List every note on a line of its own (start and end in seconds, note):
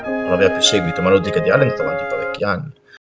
0.00 0.60 C4
0.00 2.39 G#4
0.00 0.88 D#5
0.00 0.62 G#5
0.60 1.19 C#4
0.60 1.23 F5
0.90 1.20 C#5
1.20 1.79 G#3
1.20 1.78 C5
1.20 1.78 D#5
1.78 2.39 C#4
1.78 2.08 C#5
1.78 2.37 F5
2.10 2.39 C5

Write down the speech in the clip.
non aveva più seguito. Ma la ludoteca ideale è andata avanti parecchi anni.